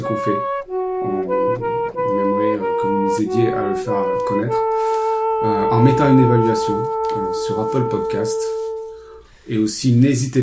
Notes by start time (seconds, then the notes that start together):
0.00 C#5
0.65 F#4
1.26 B4
1.59 A#4
1.94 B4
2.57 A#4
3.21 F#4
3.84 B4
4.45 A4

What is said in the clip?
qu'on fait, on, aimerait euh, que vous nous aidiez à le faire connaître euh, en mettant une évaluation sur Apple Podcast. Et aussi, n'hésitez